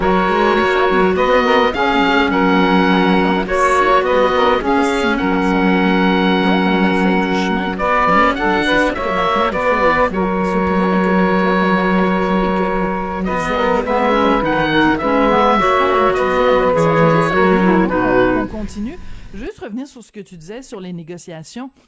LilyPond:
<<
  \new Staff \with { instrumentName = "oboe" } { \time 4/4 \tempo 4 = 104 cis''2 dis''4 f''4 | fis''2 cis''4 dis''4 | f''4 fis''2.~ | fis''4. d''4 fis''4 e''8~ |
e''8 d''4 cis''2~ cis''8~ | cis''2. dis''4 | e''4 fis''4 e''2 | dis''4 cis''2 b'4 | }
  \new Staff \with { instrumentName = "saxophone" } { \time 4/4 ais'2 b'8 ais'8 gis'4 | ais'2 cis''4 b'8 ais'8 | gis'4 ais'2.~ | ais'4. b'4 a'8 b'8 cis''8~ |
cis''8 b'4 ais'2~ ais'8~ | ais'2. b'8 ais'8 | b'4. ais'8 b'4 cis''4 | b'2 ais'4 fis'4 | }
  \new Staff \with { instrumentName = "clarinet" } { \time 4/4 fis'2. cis'4~ | cis'2 fis'2 | cis'1~ | cis'4. fis'2~ fis'8~ |
fis'1~ | fis'1 | b8 cis'8 dis'4 cis'8 b8 fis'4~ | fis'4 gis'4 fis'8 e'8 dis'4 | }
  \new Staff \with { instrumentName = "cello" } { \time 4/4 fis8 gis8 ais8 fis8 b4 cis'4 | fis2 ais4 b4 | cis'4 fis2.~ | fis4. b8 cis'8 d'4 ais8~ |
ais8 b4 fis2~ fis8~ | fis2. b4 | gis4 dis4 gis4 ais4 | b4 e4 fis4 b,4 | }
>>